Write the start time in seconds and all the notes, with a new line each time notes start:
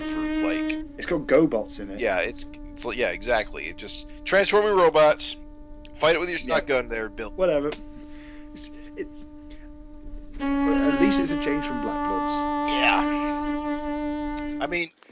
0.00 D#4
0.81 D4
10.40 C#4
11.28 D4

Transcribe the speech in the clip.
for like It's got GoBots in it. yeah, it's it's yeah, exactly. It just transforming robots. Fight it with your Yeah. shotgun there, Bill. Whatever. It's it's. At least it's a change from Black Bloods. Yeah. I mean,